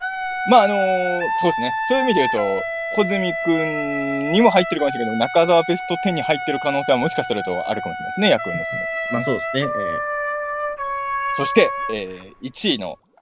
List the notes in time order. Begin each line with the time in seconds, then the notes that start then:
0.00 F#5
1.19 A5
2.37 E5
4.78 F#5
8.37 E5
9.61 D5
10.77 C#5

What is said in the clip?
まあ、あのそうですね。そういう意味で言うと、穂積君にも入ってるかもしれないけど、中澤ベスト10に入ってる可能性はもしかしたらとあるかもしれないですね、役運のすね。えまあそうですね。ええ そして、えー、1位の、